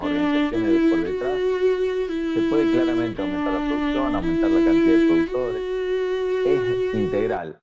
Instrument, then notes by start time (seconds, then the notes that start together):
viola
0.02 D4
0.53 E4
1.05 F#4
2.08 E4
3.17 D4
4.22 E4
5.27 F#4